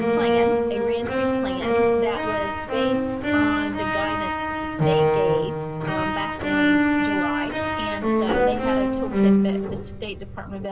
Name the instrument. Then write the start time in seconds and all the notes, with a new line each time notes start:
double bass
0.00 A#3
1.08 C4
1.62 A#3
2.15 D#4
2.68 C4
3.23 D4
3.73 D#4
4.79 D#3
5.87 D#4
6.42 D4
7.51 D#4
8.02 A3
8.33 B3
8.57 C4
9.11 G3